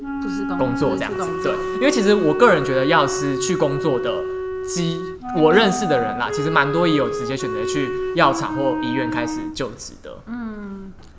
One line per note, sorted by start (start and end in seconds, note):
0.00 1.08 C#4
1.08 5.17 F#4
5.18 6.25 B3
6.25 7.34 G#4
7.36 8.18 F#4
8.18 8.44 E4
8.44 9.54 D#4